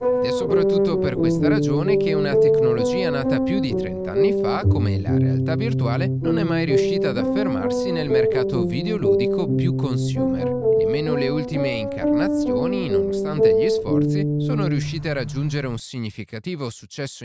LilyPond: \new Staff \with { instrumentName = "tuba" } { \time 4/4 \tempo 4 = 130 b4 g4 fis8 e8 d4 | g4 a4 b4 c'4 | fis4 g4 g,4 c4~ | c4. e4 g4 c'8~ |
c'8 b4 a8 g8 f4 g8~ | g8 c4. c'8 b8 a4 | b4 cis'4 d'4 b4 | g4 a4 d2 | }